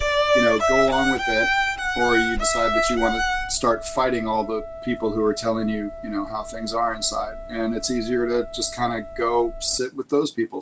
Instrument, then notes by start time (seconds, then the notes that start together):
violin
0.00 D5
0.60 E5
0.92 F#5
1.17 G5
1.77 F#5
2.39 E5
2.96 F#5
3.55 E5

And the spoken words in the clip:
you know, go along with it or you decide that you want to start fighting all the people who are telling you, you know, how things are inside. And it's easier to just kind of go sit with those people.